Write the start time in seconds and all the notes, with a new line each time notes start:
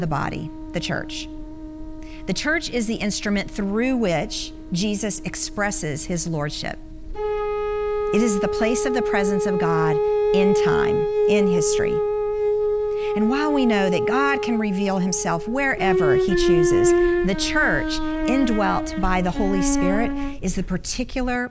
0.00 D#4
7.14 G#4
15.77 F#4
16.28 F4
17.28 D#4
19.33 C#4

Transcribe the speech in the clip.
the body, the church. The church is the instrument through which Jesus expresses his lordship. It is the place of the presence of God in time, in history. And while we know that God can reveal himself wherever he chooses, the church, indwelt by the Holy Spirit, is the particular